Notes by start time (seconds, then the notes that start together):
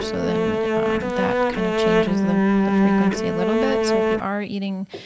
0.00 A3
1.01 B3
1.55 A3
2.06 G3
3.13 A3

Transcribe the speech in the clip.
So then um, that kind of changes the, the frequency a little bit. So if you are eating